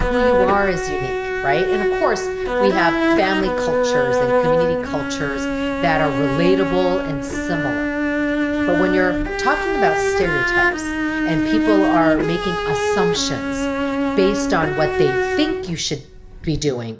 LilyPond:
\new Staff \with { instrumentName = "cello" } { \time 4/4 \tempo 4 = 123 b4 fis'2.~ | fis'4 b8 e'4 dis'8 b4~ | b2 cis'2~ | cis'2. d'4~ |
d'2. g'4~ | g'4 f'4 dis'2~ | dis'4 gis'2 cis'4~ | cis'2 fis'2 | }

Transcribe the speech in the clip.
who you are is unique, right? And of course, we have family cultures and community cultures that are relatable and similar. But when you're talking about stereotypes and people are making assumptions based on what they think you should be doing